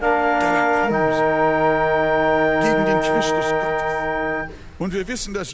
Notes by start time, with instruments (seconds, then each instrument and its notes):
0.00 cello A#3, trombone D4, flute A#4, clarinet F5
0.89 cello D#3, trombone D#4, clarinet G5